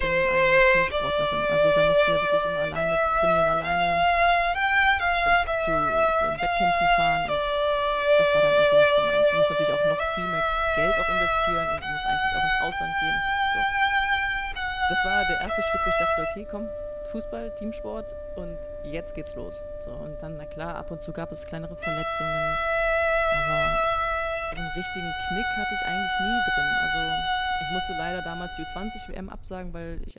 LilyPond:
\new Staff \with { instrumentName = "violin" } { \time 4/4 \tempo 4 = 66 c''4 d''2 e''4 | f''4 g''8 f''8 e''4 f''4 | d''2. e''4~ | e''4 fis''4 g''2 |
fis''4 e''4 d''2~ | d''1 | e''2. fis''4~ | fis''1 | }